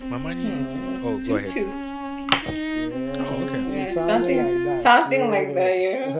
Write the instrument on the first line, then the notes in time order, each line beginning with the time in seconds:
viola
0.00 C4
1.45 C#4
2.42 D#4
2.90 C4
3.88 F4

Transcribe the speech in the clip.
My money. Hmm. Oh, go two ahead. two. Yeah. Oh, okay. it's- it's Yeah, sounding something- like that. something like that, yeah.